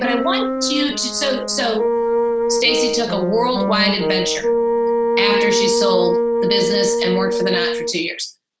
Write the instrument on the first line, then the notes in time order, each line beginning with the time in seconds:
bassoon
0.00 C4
0.88 G#3
1.76 A#3
2.64 D#3
3.07 F3
3.53 G3
3.97 D#3
4.40 A#3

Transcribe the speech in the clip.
But I want you to so so Stacy took a worldwide adventure after she sold the business and worked for the knot for two years.